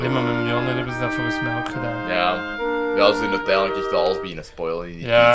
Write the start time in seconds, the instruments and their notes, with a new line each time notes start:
0.00 bassoon D4, clarinet F4, oboe A#4 F5
0.45 oboe G#4
0.86 bassoon D#4, clarinet D#4, oboe G4 G5
1.71 bassoon G#3, oboe C5 F5
2.57 bassoon A#3, clarinet D4, oboe A#4
3.40 bassoon D#3, clarinet G4, oboe D#5